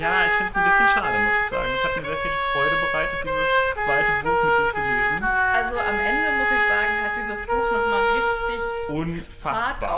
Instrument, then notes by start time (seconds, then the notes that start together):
oboe
0.00 G#4
0.53 G4
1.02 G#4
1.51 C5
2.03 C#5
3.25 C5
3.76 G#4
4.24 A#4
4.73 G#4
5.21 F#4
5.75 G#4
7.48 A#4